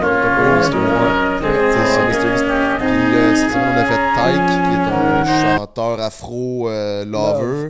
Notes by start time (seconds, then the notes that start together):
0.00 A#3 C#4 F4 C#5
0.35 G#3
0.71 F#3 A#4 D#5
1.41 G#3 C4 G#4
2.09 A#3 C#4
2.47 G4
2.79 C4 D#4 G#4
3.50 C#4 F5
3.88 A#5
4.21 F3 G#5
4.89 D#3 A#4 F#5
5.26 D#4 C5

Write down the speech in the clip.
Mais t'as pas eu Ouais. Mr. V? Ouais. C'est vrai. C'est ça. Mr. V, c'était malade. Puis euh, cette semaine, on a fait Tyke, qui est un chanteur afro euh, lover,